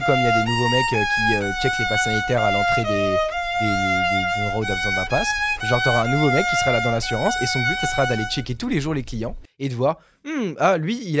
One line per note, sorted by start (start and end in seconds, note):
0.00 0.46 F5
0.46 0.93 A#5
0.93 1.40 G#5
1.40 2.36 F#5
2.37 2.84 F5
2.84 3.31 D#5
3.31 4.61 F5
4.61 5.08 F#5
5.10 5.58 G#5
5.60 6.04 F#5
6.04 6.99 F5
7.02 8.45 F#5